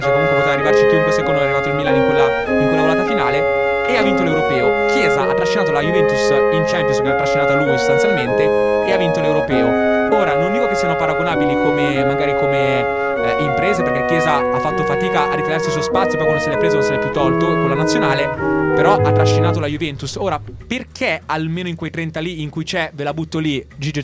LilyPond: <<
  \new Staff \with { instrumentName = "trumpet" } { \time 4/4 \tempo 4 = 98 f''4 dis''4 f''4 g''4 | gis''4 f''2 fis''8 f''8~ | f''8 dis''2. f''8~ | f''8 fis''4 gis''2 fis''8~ |
fis''8 f''2 fis''4 f''8~ | f''4. fis''8 f''8 dis''4 cis''8~ | cis''2 dis''4 b'4 | cis''4 b'4 ais'4 gis'4 | }
  \new Staff \with { instrumentName = "horn" } { \time 4/4 cis''4 c''4 cis''2 | dis''4 cis''2.~ | cis''4. c''2 cis''8~ | cis''4. c''4 cis''4 dis''8~ |
dis''8 cis''2 b'4 cis''8~ | cis''2. b'4 | ais'2. gis'4~ | gis'2 g'4 dis'4 | }
  \new Staff \with { instrumentName = "trombone" } { \time 4/4 gis'2. ais'4 | gis'2. fis'8 gis'8~ | gis'8 ais'4 gis'2~ gis'8~ | gis'8 ais'4 dis'2 gis'8~ |
gis'2~ gis'8 fis'4 gis'8~ | gis'4. fis'2~ fis'8~ | fis'4. e'8 dis'2 | e'4 dis'4 cis'8 b4. | }
  \new Staff \with { instrumentName = "tuba" } { \time 4/4 cis'4 gis4 cis'4 c'8 ais8 | c'4 cis'4. c'8 ais8 gis8~ | gis8 fis4 gis2 cis'8~ | cis'8 ais4 gis4 ais4 c'8~ |
c'8 cis'2 d'4 cis'8~ | cis'4. ais4 b4. | fis2 b8 ais8 gis4 | e4 dis8 cis8 dis4 gis,4 | }
>>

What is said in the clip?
Cioè, comunque poteva arrivarci chiunque secondo. È arrivato il Milan in quella, in quella volata finale. E ha vinto l'europeo. Chiesa ha trascinato la Juventus in Champions, che l'ha trascinata lui sostanzialmente. E ha vinto l'europeo. Ora, non dico che siano paragonabili come magari come eh, imprese, perché Chiesa ha fatto fatica a ritagliarsi il suo spazio, poi quando se l'è preso non se l'è più tolto con la nazionale. Però ha trascinato la Juventus. Ora, perché almeno in quei 30 lì in cui c'è, ve la butto lì, Gigi,